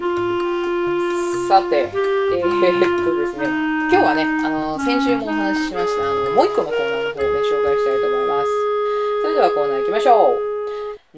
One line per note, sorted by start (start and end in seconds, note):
0.00 1.89 F4
1.92 2.39 G4
2.39 3.34 F4
3.35 4.74 D#4
4.74 5.22 C#4
5.23 5.71 D#4
5.71 6.67 G#4
6.67 7.15 A#4
7.15 10.96 G#4